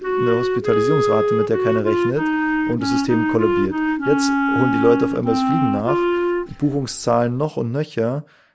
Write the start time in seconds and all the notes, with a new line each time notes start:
0.00 F#4
0.61 G#4
1.50 F#4
1.82 F4
2.13 D#4
2.77 C#4
3.06 D#4
3.36 F4
3.68 D#4
3.98 C#4
5.20 C4
5.84 F4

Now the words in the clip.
eine Hospitalisierungsrate, mit der keiner rechnet und das System kollabiert. Jetzt holen die Leute auf einmal das Fliegen nach, Buchungszahlen noch und nöcher